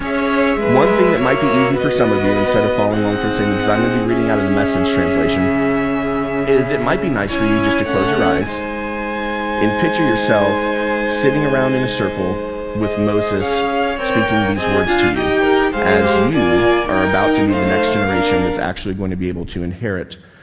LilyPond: <<
  \new Staff \with { instrumentName = "violin" } { \time 4/4 \tempo 4 = 103 e''2. dis''4~ | dis''4 fis''2 e''4~ | e''1~ | e''8 gis''4 fis''4 gis''4.~ |
gis''1~ | gis''2 dis''4 f''4 | g''4 gis''4 g''4 f''4 | gis''4 g''4 f''2 | }
  \new Staff \with { instrumentName = "violin" } { \time 4/4 cis''4 b'4 cis''4 b'4~ | b'4 gis'2.~ | gis'1~ | gis'8 cis''2 c''4.~ |
c''1~ | c''2. cis''4~ | cis''4 dis''8 f''8 dis''8 ais'8 c''4 | d''4 ais'4 c''4 ais'4 | }
  \new Staff \with { instrumentName = "viola" } { \time 4/4 gis'2 fis'2~ | fis'4 dis'2 cis'4~ | cis'1~ | cis'8 e'4 cis'4 dis'4.~ |
dis'1~ | dis'2 gis'2 | ais'4 gis'8 f'8 g'4 gis'8 g'8 | f'4 dis'2 d'4 | }
  \new Staff \with { instrumentName = "cello" } { \time 4/4 cis'4 gis4 ais4 b4~ | b4 c'2 cis'4~ | cis'4 cis2.~ | cis8 cis'4 a4 gis4.~ |
gis1~ | gis2. cis'4 | c'8 ais8 c'8 d'8 dis'4 gis4 | ais4 dis'4 a4 ais4 | }
>>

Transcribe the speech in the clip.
one thing that might be easy for some of you, instead of following along for the same thing, because I'm going to be reading out of the message translation, is it might be nice for you just to close your eyes and picture yourself sitting around in a circle with Moses speaking these words to you as you are about to be the next generation that's actually going to be able to inherit